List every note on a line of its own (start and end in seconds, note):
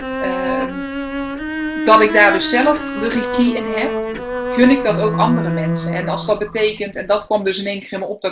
0.00 0.69 C4
0.69 1.37 C#4
1.37 2.07 D#4
2.07 2.40 E4
2.40 2.75 D#4
2.77 3.11 C#4
3.12 3.45 B3
3.45 4.14 A3
4.18 4.87 B3
4.88 6.27 E3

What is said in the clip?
ehm, dat ik daar dus zelf de regie in heb gun ik dat ook andere mensen. En als dat betekent, en dat kwam dus in één keer in me op, dat